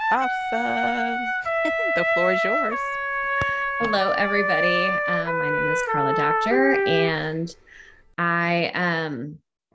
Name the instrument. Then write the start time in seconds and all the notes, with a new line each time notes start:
trumpet
0.00 A5
0.20 F#5
1.44 E5
2.71 C#5
3.99 D5
5.25 B4
5.87 A4
6.51 G4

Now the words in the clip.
Awesome. the floor is yours. Hello, everybody. Um, my name is Carla Doctor, and I um,